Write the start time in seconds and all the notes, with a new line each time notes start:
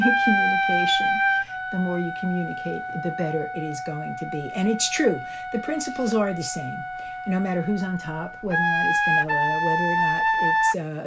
0.00 G5
1.46 F#5
8.50 G#5
9.28 A5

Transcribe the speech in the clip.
communication. The more you communicate, the better it is going to be. And it's true. The principles are the same. No matter who's on top, whether or not it's vanilla, whether or not it's a